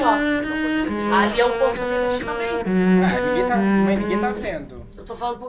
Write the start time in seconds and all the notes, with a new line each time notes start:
0.00 D4
0.43 D#4
0.88 G#3
1.31 A#3
1.76 B3
2.22 A#3
2.65 F#3
3.11 B3
3.52 G3
3.97 G#3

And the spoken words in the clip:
ó. Não poderia ter janela. Ali é um poço de luz também. Ah, ninguém tá. Mas ninguém tá vendo. Eu tô falando pro